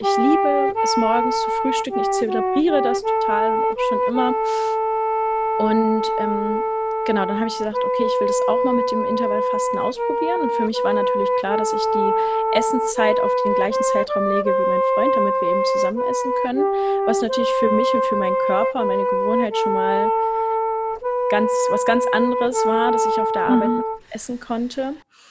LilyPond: \new Staff \with { instrumentName = "saxophone" } { \time 4/4 \tempo 4 = 80 g'4 a'4. g'8 fis'8 g'8 | a'4 b'8 a'2~ a'8~ | a'2~ a'16 b'4.~ b'16~ | b'4~ b'16 ais'4 b'4 a'8.~ |
a'4~ a'16 b'4 c''8 d''8 c''8.~ | c''4~ c''16 b'8. g'4 c''4~ | c''4 b'4 a'2 | b'2 a'2 | }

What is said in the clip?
Ich liebe es morgens zu frühstücken. Ich zelebriere das total und auch schon immer. Und ähm, genau, dann habe ich gesagt, okay, ich will das auch mal mit dem Intervallfasten ausprobieren. Und für mich war natürlich klar, dass ich die Essenszeit auf den gleichen Zeitraum lege wie mein Freund, damit wir eben zusammen essen können. Was natürlich für mich und für meinen Körper und meine Gewohnheit schon mal ganz was ganz anderes war, dass ich auf der Arbeit mhm. essen konnte.